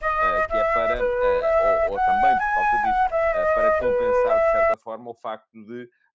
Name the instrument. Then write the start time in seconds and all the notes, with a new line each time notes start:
flute
0.01 D#5
0.49 E5
0.98 B4
1.41 E5
1.94 F#5
2.39 G#5
2.84 F#5
3.10 E5
3.33 D#5
3.81 B4
4.28 E5